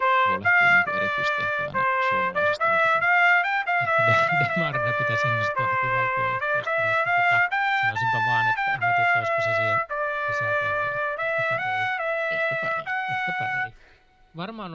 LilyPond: \new Staff \with { instrumentName = "trumpet" } { \time 4/4 \tempo 4 = 140 c''4 f''4 d''2 | c''4. d''8 e''4 f''4 | g''8 f''8 e''4 f''8 e''8 d''4~ | d''4 c''2 d''8 e''8~ |
e''8 f''4 g''4 a''4. | g''8 f''4 e''4. d''4~ | d''2 e''4 fis''4 | e''2 fis''2 | }